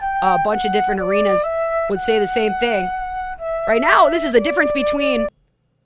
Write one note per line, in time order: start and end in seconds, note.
0.00 0.48 G5
0.49 0.97 F#5
0.98 1.43 D5
1.43 1.91 E5
1.94 3.38 F#5
3.38 4.34 E5
4.34 5.29 D5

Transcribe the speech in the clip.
a bunch of different arenas would say the same thing. Right now, this is a difference between